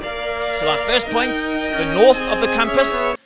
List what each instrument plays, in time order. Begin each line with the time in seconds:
0.00 cello A#3, viola A#4, violin D5 F5
1.02 cello D#4, violin D#5
1.10 violin G5
1.73 cello C#4
1.98 cello D#4
2.11 cello C4, viola G#4, violin G#5
2.63 cello C#4, violin C#5 E5
2.90 cello B3